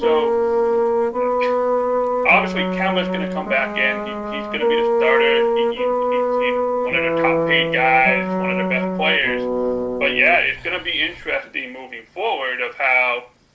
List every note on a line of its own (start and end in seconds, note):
0.00 1.12 A#3
1.12 2.27 B3
2.29 3.44 F#3
3.44 4.59 G#3
4.59 5.74 A#3
5.75 6.90 B3
6.90 8.03 E3
8.03 9.19 F#3
9.22 10.37 B2